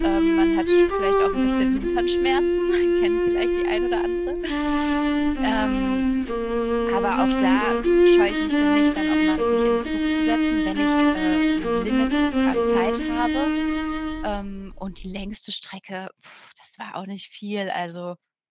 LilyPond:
\new Staff \with { instrumentName = "viola" } { \time 4/4 \tempo 4 = 134 e'4. f'8 g'4 c'4 | f'1~ | f'2 d'2 | c'2 ais2 |
c'4 ais8 f'4 dis'8 d'4 | dis'4 ais4 dis'2 | d'4 dis'4 ais8 c'8 d'8 c'8 | ais4 dis'2. | }